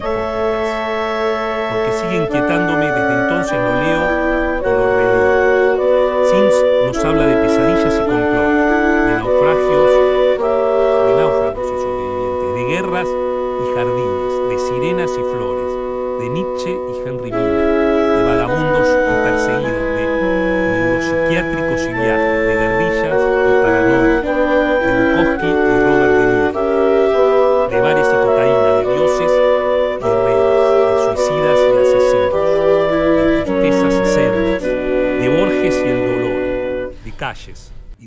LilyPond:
<<
  \new Staff \with { instrumentName = "clarinet" } { \time 4/4 \tempo 4 = 52 e''2 fis''4 g''4 | fis''4 d''4 e''4 fis''4 | d''4 e''4 dis''2~ | dis''2. e''4 |
fis''4 gis''2 a''4 | fis''4 g''4 fis''4 e''4 | fis''8 e''8 d''4 e''4 d''8 cis''8 | d''4 cis''4 b'2 | }
  \new Staff \with { instrumentName = "horn" } { \time 4/4 cis''2 d''2 | cis''4 b'4 a'2 | b'4 cis''4 b'2~ | b'2. gis'4 |
b'2. cis''4~ | cis''4 b'4 a'4 ais'8 b'8 | cis''4 b'4 cis''4 b'4~ | b'4 ais'4 fis'2 | }
  \new Staff \with { instrumentName = "viola" } { \time 4/4 a'2. d'8 e'8 | fis'2 e'4 d'8 e'8 | fis'4 g'4 fis'2~ | fis'2. e'4 |
dis'4 e'2. | fis'8 e'8 d'8 e'8 fis'4 g'4 | fis'2 g'4 fis'4 | g'8 e'8 cis'8 d'16 e'16 d'2 | }
  \new Staff \with { instrumentName = "bassoon" } { \time 4/4 a2 d'8 cis'8 b4 | ais4 b4 cis'4 d'4 | b4 ais4 b2~ | b2. cis'4 |
b8 a8 gis8 fis8 e4 a4 | ais4 b8 cis'8 d'4 cis'8 b8 | ais4 b4 ais4 b4 | e4 fis4 b,2 | }
>>